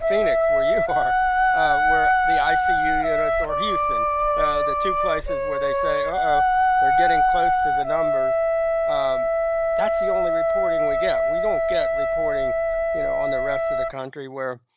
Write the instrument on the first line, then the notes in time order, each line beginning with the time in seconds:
flute
0.00 E5
0.87 F#5
3.02 E5
3.47 D5
5.26 C#5
6.10 F#5
7.83 E5